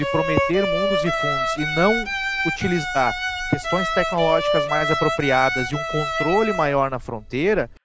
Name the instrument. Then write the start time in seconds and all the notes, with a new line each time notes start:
violin
0.00 C#5
0.53 D5
1.05 E5
1.57 F#5
2.05 G5
2.59 F#5
3.63 E5
4.17 D5
4.68 E5
5.19 F#5
5.72 E5